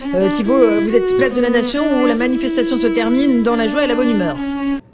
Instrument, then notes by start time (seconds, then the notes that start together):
viola
0.00 C#4
0.21 D4
0.45 E4
0.89 F#4
1.30 B3
1.74 D4
2.17 E4
3.48 D4
4.35 C#4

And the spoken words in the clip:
Euh, Thibaut, euh, vous êtes place de la Nation où la manifestation se termine dans la joie et la bonne humeur.